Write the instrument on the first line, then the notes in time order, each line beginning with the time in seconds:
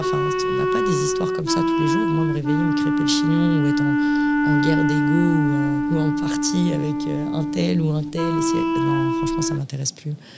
clarinet
0.00 F#4
1.43 E4
2.40 D4
8.14 E4